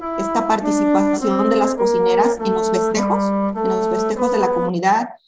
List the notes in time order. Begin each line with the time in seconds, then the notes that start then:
0.00 E4
0.61 D4
1.19 C4
1.76 A#3
2.38 A3
2.95 G3
3.54 A3
4.15 B3